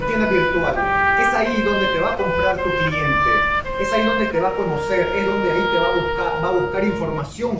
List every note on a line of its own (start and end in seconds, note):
0.00 0.72 B4
0.74 1.44 G4
1.44 2.16 C5
2.18 2.54 B4
2.57 2.90 C5
2.90 3.62 D5
3.64 4.33 C5
4.33 7.22 A#4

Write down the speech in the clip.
tienda virtual. Es ahí donde te va a comprar tu cliente. Es ahí donde te va a conocer, es donde ahí te va a buscar, va a buscar información